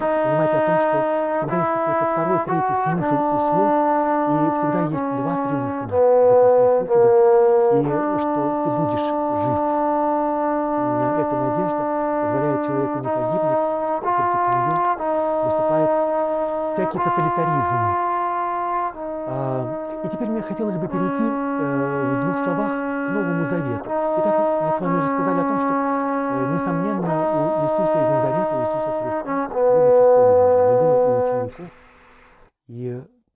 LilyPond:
\new Staff \with { instrumentName = "trombone" } { \time 4/4 \tempo 4 = 61 dis'4. e'4 fis'8 d'4~ | d'4 cis'4 b4 ais4 | d'1~ | d'4~ d'16 dis'4 f'4 dis'8.~ |
dis'4~ dis'16 f'2 dis'8.~ | dis'4~ dis'16 cis'2~ cis'8.~ | cis'16 dis'4 cis'2~ cis'16 dis'8~ | dis'4.~ dis'16 cis'16 b2 | }